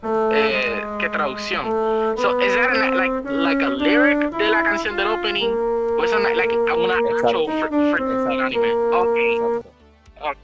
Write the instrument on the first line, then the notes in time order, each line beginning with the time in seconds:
bassoon
0.02 A3
0.51 G#3
1.63 A3
2.15 B3
2.69 C4
3.23 C#4
3.78 D4
4.31 E4
4.88 F4
5.40 A#3
7.46 D#4
7.70 D4
7.97 C4
8.53 A#3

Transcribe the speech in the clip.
eh, que traducción. So is that an, like like a lyric de la canción del opening? O es una, like una Exacto. actual Exacto. anime? Okay, Exacto.